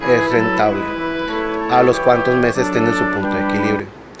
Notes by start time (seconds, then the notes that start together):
0.00 E3 E4 G#4 B4
0.29 F#3 A4
0.64 G#3 B4
0.97 E3
1.26 A3 C#5
1.59 A4
1.90 E3 G4
2.53 F#3 D4 A4 D5
3.19 G3 G4 B4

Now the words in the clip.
es rentable, a los cuantos meses tienen su punto de equilibrio.